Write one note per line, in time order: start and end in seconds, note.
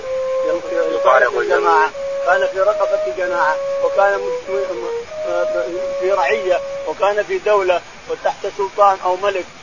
0.00 0.61 C5
0.61 1.24 C#5
1.25 1.89 G#4
1.91 2.54 C#5
2.54 3.15 D#5
3.15 4.10 C#5
4.11 4.43 B4
4.44 4.73 C#5
4.73 5.05 A#4
5.08 5.70 D#5
5.70 6.97 C#5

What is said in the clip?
يفارق الجماعه كان في رقبة جماعة وكان في رعية وكان في دولة وتحت سلطان أو ملك.